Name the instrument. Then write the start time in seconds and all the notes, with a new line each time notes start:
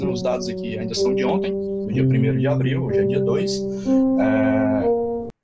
tuba
0.00 F#3
0.95 G3
1.93 C3
2.88 G3
3.84 C4
4.80 A#3